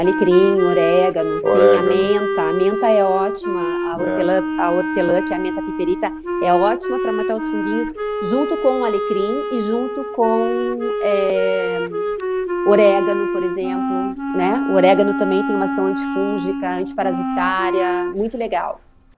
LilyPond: \new Staff \with { instrumentName = "clarinet" } { \time 4/4 \tempo 4 = 106 dis'8 f'8 g'4 gis'8 g'4.~ | g'2 f'4 dis'4~ | dis'2. f'4 | fis'4 dis'4 gis'2~ |
gis'2 fis'4 gis'4 | ais'4 gis'8 fis'8 f'2 | c'4 cis'2.~ | cis'2 c'4 f'4 | }